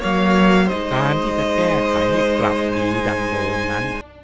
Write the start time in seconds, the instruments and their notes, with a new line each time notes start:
0.00 cello F#3, viola A#3, violin C#5 F5
0.65 viola D#4, violin C5 D#5
0.72 cello G#3
2.72 violin G#5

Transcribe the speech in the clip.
การที่จะแก้ไขให้กลับดีดังเดิมนั้น